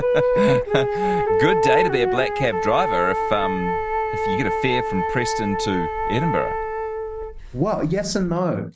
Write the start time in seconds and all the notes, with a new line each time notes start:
0.00 B4
0.66 G#4
1.26 A4
1.88 F#4
2.16 G#4
2.51 A4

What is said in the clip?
good day to be a black cab driver if um if you get a fare from Preston to Edinburgh. Well, yes and no.